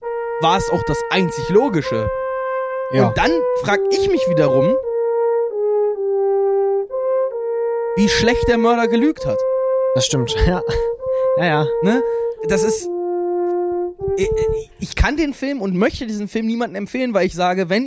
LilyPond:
\new Staff \with { instrumentName = "horn" } { \time 4/4 \tempo 4 = 131 ais'1 | c''2. b'4 | g'4 c''4. ais'4. | gis'4 g'2 c''4 |
ais'1 | c''2 ais'8 a'8 ais'4 | c''4 ais'2 a'4 | f'2~ f'8 g'8 a'4 | }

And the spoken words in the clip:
war es auch das einzig Logische. Ja. Und dann frag ich mich wiederum, wie schlecht der Mörder gelügt hat. Das stimmt. Ja. Ja, ja. Ne? Das ist. Ich ich kann den Film und möchte diesen Film niemandem empfehlen, weil ich sage, wenn